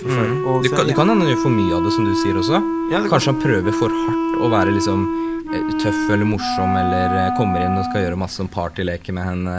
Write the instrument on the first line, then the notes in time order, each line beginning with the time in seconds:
clarinet
0.00 F#4
0.90 E4
3.17 D#4
3.60 E4
5.43 D#4
6.36 B3